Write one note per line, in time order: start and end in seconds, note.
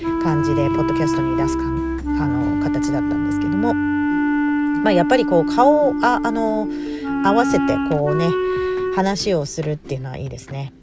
0.00 2.00 E4
2.01 7.00 D4
7.00 8.00 C#4
8.03 9.03 F#4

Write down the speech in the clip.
感じでポッドキャストに出すかあの形だったんですけども、まあ、やっぱりこう顔をああの合わせてこうね話をするっていうのはいいですね。